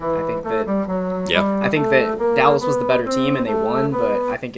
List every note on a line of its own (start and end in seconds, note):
0.00 0.42 E3
0.43 0.65 A3
0.66 0.87 G3
0.87 1.30 F#3
1.32 1.74 G3
1.74 2.17 A3
2.17 2.59 A#3
2.59 3.03 B3
3.05 3.46 C4
3.46 3.89 A3
3.91 4.34 B3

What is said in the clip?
I think that Yeah, I think that Dallas was the better team and they won, but I think